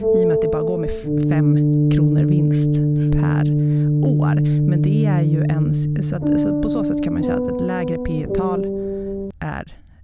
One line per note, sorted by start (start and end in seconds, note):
0.00 1.03 A3
1.03 6.20 D3
6.21 7.21 D4
7.21 8.24 B3
8.28 9.31 G3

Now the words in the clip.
I och med att det bara går med 5 kronor vinst per år. Men det är ju en... Så, att, så på så sätt kan man säga att ett lägre P tal är